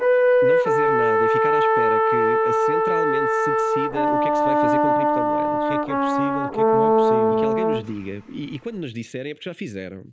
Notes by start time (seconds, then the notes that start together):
0.00 B4
0.65 A4
3.93 D4
5.87 C#4
6.53 A3